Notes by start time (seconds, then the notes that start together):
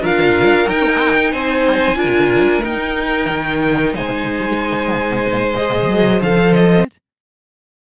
0.00 D4 F4 A#4 F5
0.68 D#4 G5
1.31 C4 C5 G#5
1.95 D4 F4 A#4
2.63 D#4 G5
3.29 D#3
3.95 G#3 C5 G#5
5.56 G#4 D#5
5.89 F#3
6.21 F3 A4 F5
6.53 D#5